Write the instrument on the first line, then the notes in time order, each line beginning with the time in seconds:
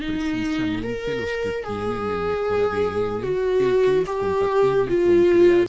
viola
0.00 D#4
0.83 A#4
1.63 G#4
3.22 F#4
4.06 G4
4.88 F4